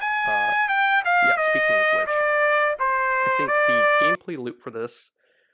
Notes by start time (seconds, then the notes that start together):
0.00 G#5
0.68 G5
1.05 F5
1.36 D#5
2.06 D5
2.79 C5
3.47 D5